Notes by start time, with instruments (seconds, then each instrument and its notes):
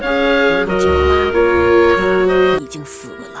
0.00 bassoon C#4, viola G#4, clarinet C#5, oboe F5
0.65 bassoon F#3, viola F#4, clarinet A#4, oboe D#5
0.99 bassoon G#3
1.32 bassoon A#3, viola F4, oboe C#5
1.96 bassoon F#3, viola F#4
2.26 clarinet C5, oboe D#5